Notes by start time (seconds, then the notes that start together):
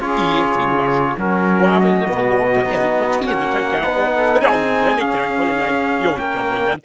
0.00 C#4 F4 G#4 C#5
0.55 C#3
1.17 F#3 C#4 F#4 A#4
1.79 D#5
2.07 B2 B3
2.64 B3 D#4
3.22 A#3 C#4 F#5
3.81 B3 D#4 B4
4.14 A4
4.40 C4 G#4 G#5
4.98 C#4 F5
6.18 A#3 A#4 G5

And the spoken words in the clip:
i Finnmark. Og jeg vil få lov til, Er det ikke på tide tenker jeg, å forandre litt på den her joikabollen?